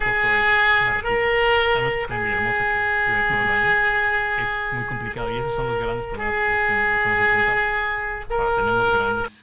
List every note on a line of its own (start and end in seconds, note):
0.00 1.03 G#4
1.03 2.07 A#4
2.09 5.16 G#4
5.16 6.17 A#4
6.17 8.24 G#4
8.29 9.28 A#4